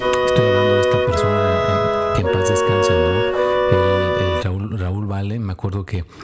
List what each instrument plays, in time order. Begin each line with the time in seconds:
0.00 bassoon B3, clarinet F#4 D#5, horn B4
1.10 bassoon G#3, clarinet G#4 E5
2.22 bassoon A#3, clarinet F#4 C#5, horn C#5
3.33 bassoon B3, horn B4, clarinet D5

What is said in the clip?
Estoy hablando de esta persona en, que en paz descanse, ¿no? El, el Raúl, Raúl Vale, me acuerdo que